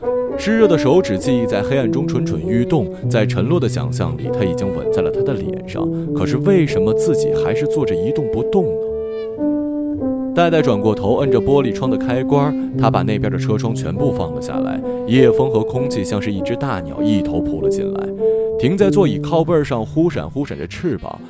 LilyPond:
\new Staff \with { instrumentName = "tuba" } { \time 4/4 \tempo 4 = 99 b8 cis'8 d'8 cis'8 b4 e4 | fis4 b,2 b4 | a8 g8 fis8 e8 d4 a4~ | a2.~ a8 d'8~ |
d'8 c'4 b4 g4 c'8~ | c'4 c2 b4 | c'8 b8 a4 b4 cis'4 | d'4 g4 a4 d4 | }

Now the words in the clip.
：“湿热的手指记忆在黑暗中蠢蠢欲动，在陈洛的想象里，他已经吻在了他的脸上。可是为什么自己还是坐着一动不动呢？”戴戴转过头，摁着玻璃窗的开关，他把那边的车窗全部放了下来。夜风和空气像是一只大鸟，一头扑了进来。停在座椅靠背上，忽闪忽闪着翅膀。